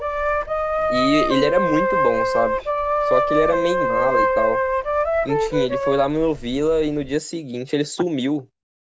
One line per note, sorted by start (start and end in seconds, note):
0.00 0.44 D5
0.46 1.29 D#5
1.29 2.61 C5
2.65 3.52 D5
3.52 4.83 C5
4.84 5.04 D5
5.04 5.26 E5
5.28 5.50 A4
5.51 5.68 B4
5.68 6.12 C#5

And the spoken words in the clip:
E ele era muito bom, sabe? Só que ele era meio mala e tal. Enfim, ele foi lá no Vila e no dia seguinte ele sumiu